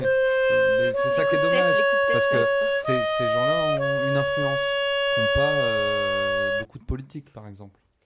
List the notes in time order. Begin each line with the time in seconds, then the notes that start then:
0.00 C5
0.93 C#5
2.84 D#5
3.78 C#5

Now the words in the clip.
mais- ouais, mais c'est ça qui est tête, dommage tête, parce que ces ces gens-là ont une influence qu'ont pas euh, beaucoup de politiques par exemple.